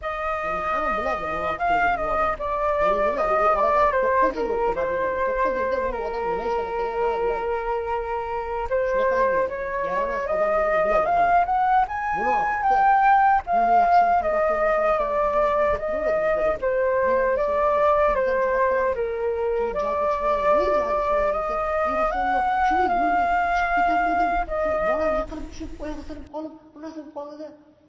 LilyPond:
\new Staff \with { instrumentName = "flute" } { \time 4/4 \tempo 4 = 76 dis''2 f''8 dis''8 d''4 | dis''8 d''8 c''8 ais'8 c''4. ais'8~ | ais'2. c''4 | cis''4 dis''4 f''8 fis''8 gis''4 |
g''4 f''4 dis''4 d''4 | dis''4 c''4 d''4 c''4 | ais'4 d''2 dis''4 | fis''4 f''2 dis''4 | }